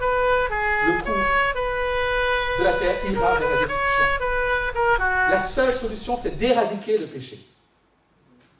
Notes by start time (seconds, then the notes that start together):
0.00 B4
0.50 G#4
1.05 C#5
1.54 B4
3.15 A#4
3.39 B4
3.68 C#5
4.19 B4
4.74 A#4
4.98 F#4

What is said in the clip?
le cours de la terre ira vers la destruction. La seule solution, c'est d'éradiquer le péché.